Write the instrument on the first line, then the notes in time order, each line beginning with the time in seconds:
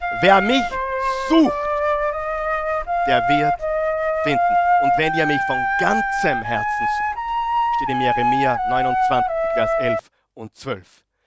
flute
0.00 F5
0.70 C5
1.44 D5
2.12 D#5
2.86 F5
3.59 D#5
4.29 F5
5.01 G5
6.42 G#5
7.15 A#5
7.86 G#5
8.56 F#5
9.28 E5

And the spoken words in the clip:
Wer mich sucht, der wird finden. Und wenn ihr mich von ganzem Herzen sucht, steht in Jeremia 29, Vers 11 und 12,